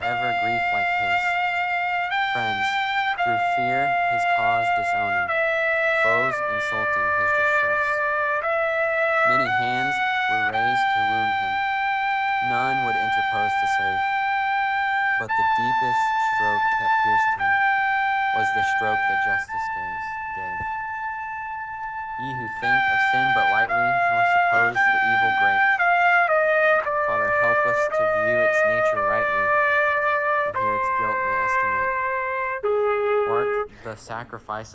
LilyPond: \new Staff \with { instrumentName = "trumpet" } { \time 4/4 \tempo 4 = 57 f''2 g''4 f''4~ | f''4 e''4 d''2 | e''4 fis''4 g''2~ | g''2~ g''8 a''4.~ |
a''8 g''2 a''4.~ | a''4. g''4 f''4 g''8~ | g''8 f''8 dis''8 d''4 dis''4 d''8~ | d''4 c''2 gis'4 | }